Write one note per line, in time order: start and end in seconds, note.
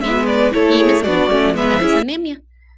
0.00 0.53 G#3
0.00 0.51 B3
0.00 0.54 B4
0.00 0.25 E5
0.26 0.52 D5
0.51 1.06 A3
0.51 1.02 E4
0.51 0.78 A4
0.51 1.03 C#5
0.78 1.03 G#4
1.03 1.30 B3
1.03 1.29 D4
1.03 1.54 F#4
1.03 1.54 D5
1.29 1.54 A3
1.29 1.54 C#4
1.54 1.80 G#3
1.54 1.79 B3
1.54 1.81 B4
1.54 2.03 E5
1.79 2.03 C#4
1.79 2.03 E4
1.79 2.03 G#4